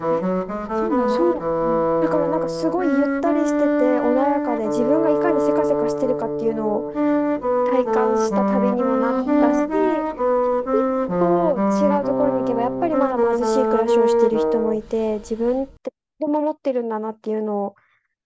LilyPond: \new Staff \with { instrumentName = "bassoon" } { \time 4/4 \tempo 4 = 130 e8 fis8 gis8 a8 b4 e4~ | e2 cis'4 d'4~ | d'2 d2~ | d2. d'4 |
b4 a4 g4 c'4 | d'4 dis'4 b4 c'4 | f4 g4 c2 | c'8 ais8 a4 ais4 dis4 | }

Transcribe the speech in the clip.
え、そうなのそう。うん。だからなんかすごいゆったりしてて穏やかで自分がいかにせかせかしてるかっていうのを体感した旅にもなったし、あ一歩違うところに行けば、やっぱりまだ貧しい暮らしをしている人もいて、自分って子供持ってるんだなっていうのを